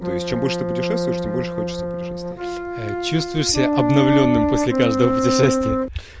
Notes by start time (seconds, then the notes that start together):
0.00 F3
2.35 F4
3.52 D4
4.69 C4